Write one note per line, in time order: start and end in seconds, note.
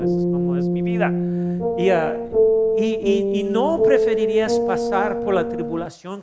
0.00 1.60 F3
1.60 2.31 A#3
2.32 3.02 A3
3.02 3.73 G3
3.77 4.46 A3
4.46 5.86 A#3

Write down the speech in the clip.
eso es como es mi vida. Ah, y, y, no preferirías pasar por la tribulación